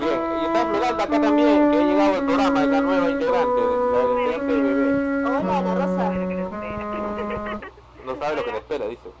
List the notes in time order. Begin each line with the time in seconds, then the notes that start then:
0.00 E4
1.08 D4
2.14 C#4
3.25 B3
4.34 C#4
5.40 F#3
6.50 G#3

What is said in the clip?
Bien, y está Esmeralda acá también, que ha llegado al programa, es la nueva integrante, de- la integrante del bebé. Hola, Ana Rosa. Sabe lo que le espera. No sabe lo que le espera, dice.